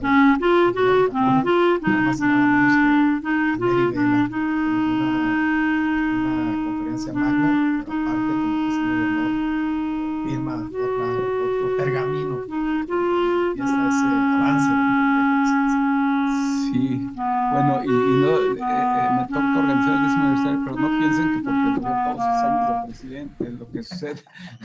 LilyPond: \new Staff \with { instrumentName = "clarinet" } { \time 4/4 \tempo 4 = 84 cis'8 f'8 fis'8 c'8 f'8 dis'8 d'4~ | d'8 dis'8 f'8 d'8 dis'2~ | dis'2 d'4 dis'4~ | dis'2. fis'4~ |
fis'4. dis'8 f'4 cis'4~ | cis'1 | b4 fis'4 b4 cis'4~ | cis'4 dis'4 cis'8 b8 ais4 | }